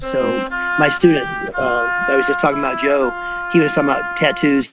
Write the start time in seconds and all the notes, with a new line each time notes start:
0.01 C4
0.50 F4
1.00 G4
1.52 F4
2.50 E4
3.00 F4